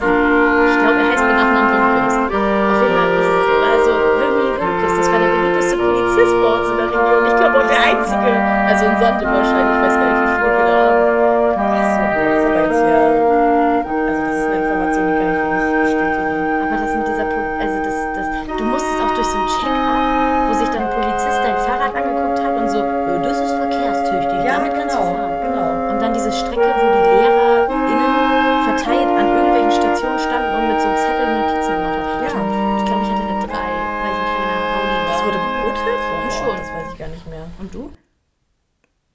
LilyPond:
<<
  \new Staff \with { instrumentName = "flute" } { \time 4/4 \tempo 4 = 52 ais'4 c''4 d''4 c''4~ | c''4 d''2 dis''4~ | dis''4 d''4 dis''4 f''4 | g''1 |
ais''4 gis''4 fis''4 f''4~ | f''2. g''4 | gis''4 f''4 g''2 | ais''4 gis''2. | }
  \new Staff \with { instrumentName = "oboe" } { \time 4/4 f'2 ais'2 | a'4 ais'4 f'4 g'4 | f'2 g'4 ais'4~ | ais'1 |
dis''2 c''4 cis''4~ | cis''1 | c''4 ais'2.~ | ais'4 c''2. | }
  \new Staff \with { instrumentName = "clarinet" } { \time 4/4 d'4 c'4 g'2 | f'2 ais2 | c'4 ais4. dis'4 d'8 | dis'1 |
fis'4 dis'4 gis'2~ | gis'2. ais'4 | dis'4 f'4 dis'2~ | dis'1 | }
  \new Staff \with { instrumentName = "bassoon" } { \time 4/4 ais4 a4 g8 f8 dis4 | f4 ais,4 ais8 a8 g4 | a4 ais4 g8 dis8 ais4 | dis1 |
dis'4 c'4 gis4 cis'4~ | cis'2 c'4 ais4 | c'4 d'4 dis'2 | g4 gis2. | }
>>